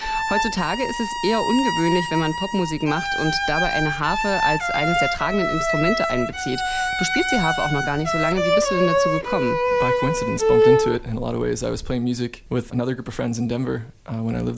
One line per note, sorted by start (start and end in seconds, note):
0.00 0.56 A5
0.56 2.86 A#5
2.86 4.01 G5
4.03 4.60 A5
4.60 5.17 F5
5.18 6.32 E5
6.32 8.05 F#5
8.05 8.33 E5
8.36 8.64 D5
8.64 9.21 C#5
9.24 10.38 B4
10.38 10.96 A4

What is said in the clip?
Heutzutage ist es eher ungewöhnlich, wenn man Popmusik macht und dabei eine Harfe als eines der tragenden Instrumente einbezieht. Du spielst die Harfe auch noch gar nicht so lange, wie bist du denn dazu gekommen? By coincidence, bumped into it in a lot of ways. I was playing music with another group of friends in Denver uh, when I lived